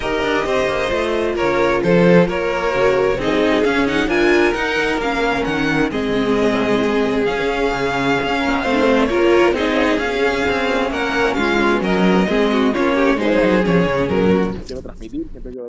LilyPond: <<
  \new Staff \with { instrumentName = "violin" } { \time 4/4 \tempo 4 = 132 dis''2. cis''4 | c''4 cis''2 dis''4 | f''8 fis''8 gis''4 fis''4 f''4 | fis''4 dis''2. |
f''1 | cis''4 dis''4 f''2 | fis''4 f''4 dis''2 | cis''4 c''4 cis''4 ais'4 | }
  \new Staff \with { instrumentName = "violin" } { \time 4/4 ais'4 c''2 ais'4 | a'4 ais'2 gis'4~ | gis'4 ais'2.~ | ais'4 gis'2.~ |
gis'2~ gis'8 ais'8 c''4 | ais'4 gis'2. | ais'4 f'4 ais'4 gis'8 fis'8 | f'8 g'8 gis'2~ gis'8 fis'8 | }
  \new Staff \with { instrumentName = "viola" } { \time 4/4 g'2 f'2~ | f'2 fis'4 dis'4 | cis'8 dis'8 f'4 dis'4 cis'4~ | cis'4 c'2. |
cis'2. c'4 | f'4 dis'4 cis'2~ | cis'2. c'4 | cis'4 dis'4 cis'2 | }
  \new Staff \with { instrumentName = "cello" } { \time 4/4 dis'8 d'8 c'8 ais8 a4 ais4 | f4 ais2 c'4 | cis'4 d'4 dis'4 ais4 | dis4 gis2. |
cis'4 cis4 cis'4 a4 | ais4 c'4 cis'4 c'4 | ais4 gis4 fis4 gis4 | ais4 gis8 fis8 f8 cis8 fis4 | }
>>